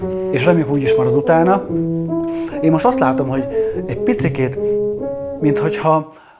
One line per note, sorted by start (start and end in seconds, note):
0.00 0.41 F#3
0.41 0.83 G#3
0.83 1.23 A3
1.23 1.65 B3
1.68 2.08 E3
2.08 2.49 E4
2.52 2.89 C#4
2.89 3.31 C4
3.36 3.51 C#4
3.51 3.72 A3
3.75 3.94 F#3
3.94 4.15 G#3
4.18 4.55 C#3
4.55 4.97 G#3
4.99 5.39 C#4
5.39 5.81 G#3